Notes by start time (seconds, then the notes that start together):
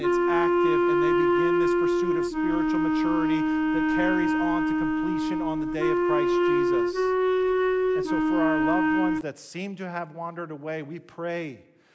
0.00 F4
2.30 D#4
5.77 F4
6.92 F#4
8.04 D#4